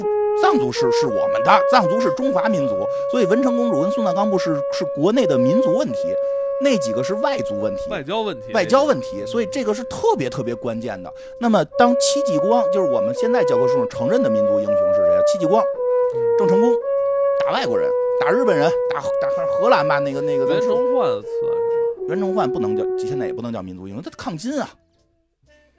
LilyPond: \new Staff \with { instrumentName = "horn" } { \time 4/4 \tempo 4 = 82 gis'4 ais'8 cis''4 c''8 cis''4~ | cis''2. c''4 | cis''2. c''4~ | c''1 |
cis''2 b'4 cis''4 | d''4 cis''8 b'8 ais'4 cis''4 | b'2 cis''4. b'8~ | b'4 ais'4 fis'2 | }